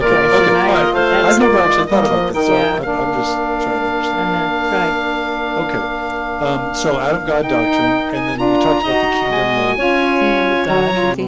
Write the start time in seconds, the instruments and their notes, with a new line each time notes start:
0.00 bassoon A#2, saxophone F4, clarinet A#4, oboe D5
0.47 bassoon A#3
0.71 oboe D#5
0.92 bassoon A3, clarinet C5, oboe F5
1.38 bassoon A#3, clarinet A#4, oboe D5
1.63 bassoon G#3
1.86 bassoon G3, saxophone A#3, oboe D#5
2.09 bassoon F3
2.32 bassoon D#3, saxophone D#4, oboe G5
2.79 bassoon A#3, saxophone D4, oboe F5
7.41 bassoon D#4, saxophone D#4, oboe G5
8.14 oboe G#5
8.35 bassoon D4, saxophone F4, oboe A#5
8.82 bassoon D#4, saxophone F#4, clarinet D#5
9.29 bassoon G#3, oboe G#5
9.76 bassoon C#4, saxophone F4, clarinet C#5
10.67 bassoon F#3, saxophone F#4, oboe A#5
10.92 saxophone F4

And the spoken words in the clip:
okay, question. Okay, I, All right. I've never actually thought about this, so I- Yeah. I'm, I'm just trying to understand. Uh-huh, right. Okay, um, so Adam God doctrine, and then you talked about the kingdom of Kingdom of God. kingdom,